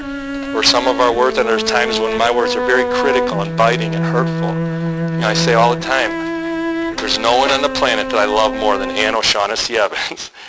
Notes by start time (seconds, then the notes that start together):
0.00 C#4
1.13 A3
2.21 B3
3.31 E3
5.82 E4
6.94 C4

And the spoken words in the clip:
or some of our words, and there's times when my words are very critical and biting and hurtful. You know, I say all the time, there's no one on the planet that I love more than Ann O'Shaughnessy Evans.